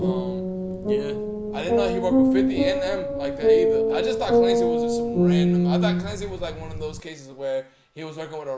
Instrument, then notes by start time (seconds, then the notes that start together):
tuba
0.00 F#3
0.84 G#3
1.68 A#3
2.10 C4
2.56 C#4
3.41 A3
4.28 A#3
5.14 F3